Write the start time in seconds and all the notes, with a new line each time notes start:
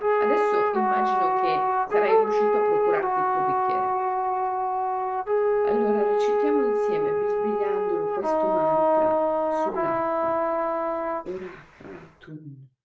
0.00 G#4
0.75 F#4
1.91 G#4
2.08 A4
2.26 G#4
3.01 F#4
5.26 G#4
8.22 D#4
9.75 E4